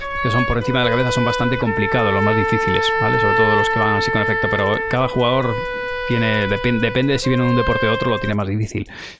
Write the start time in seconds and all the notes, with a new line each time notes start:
0.00 C#5
0.60 B4
1.65 A4
4.99 B4
7.22 C5